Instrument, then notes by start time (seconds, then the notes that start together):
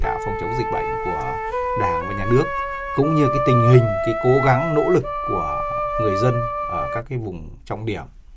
flute
0.02 A4
1.51 B4
2.00 C#5
3.01 D5
3.73 E5
5.02 D5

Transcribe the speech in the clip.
đạo phòng chống dịch bệnh của Đảng và nhà nước cũng như cái tình hình cái cố gắng nỗ lực của người dân ở các cái vùng trọng điểm.